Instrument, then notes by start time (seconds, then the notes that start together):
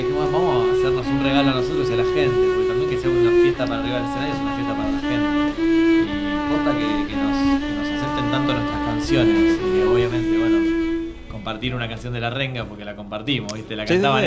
viola
0.00 F#4
1.03 C#4
1.53 F#4
3.03 F4
3.56 C#4
5.02 D4
5.57 E4
6.07 D4
7.12 C#4
7.60 D4
9.07 E4
9.59 F#4
10.10 E4